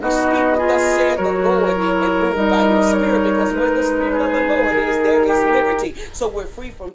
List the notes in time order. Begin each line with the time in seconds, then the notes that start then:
0.00 B3 D#4 F#4 D#5
0.58 F4 G#4
1.16 F#3 F#4 A#4 C#5
1.75 E4
2.34 G3 D#4 D#5
2.92 C#5
3.50 G#3 B4
4.13 G#4
4.71 D#3 A#4
5.27 G4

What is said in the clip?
we speak what thus said the Lord and move by your spirit, because where the spirit of the Lord is, there is liberty. So we're free from